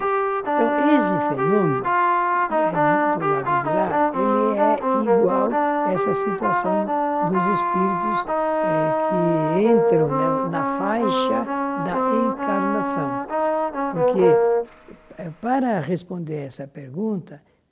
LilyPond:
\new Staff \with { instrumentName = "trombone" } { \time 4/4 \tempo 4 = 131 g'4 d'2 g'4 | f'4. dis'8 d'4 g'8 f'8 | dis'8 d'8 c'4 d'8 c'8 ais8 c'8 | d'4 g'4 f'8 dis'8 d'4 |
f'2 dis'2~ | dis'4 ais4 c'4 cis'4 | c'4 cis'4 c'4 cis'4~ | cis'4 dis'4 cis'8 b8 ais4 | }